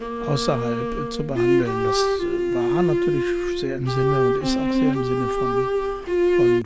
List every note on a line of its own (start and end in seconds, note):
0.00 1.36 A#3
1.36 1.63 F4
1.66 2.18 G4
2.18 3.83 F4
3.86 4.40 G4
4.40 4.94 C4
4.94 6.04 G4
6.07 6.62 F4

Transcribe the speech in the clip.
außerhalb äh, zu behandeln. Das äh, war natürlich sehr im Sinne und ist auch sehr im Sinne von, von,